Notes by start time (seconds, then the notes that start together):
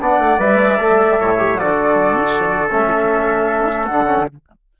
0.00 B3 D4 D5 F#5
0.18 A3
0.37 G3 B4 E5
0.77 A3 A4
1.20 A2 C#5
1.38 G4
1.58 D3 F#4 A4 D5
2.70 A3 C#4 E5
3.85 D3 D4 F#5
4.05 C#4